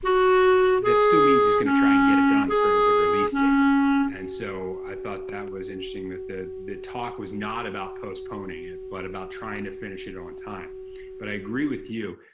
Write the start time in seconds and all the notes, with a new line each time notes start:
0.03 F#4
0.82 G#4
1.64 C#4
2.47 G#4
3.31 C#4
4.09 F#4